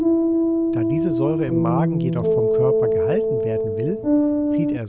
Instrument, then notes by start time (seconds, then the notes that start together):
tuba
0.00 E4
1.48 E3
2.21 A3
4.03 D4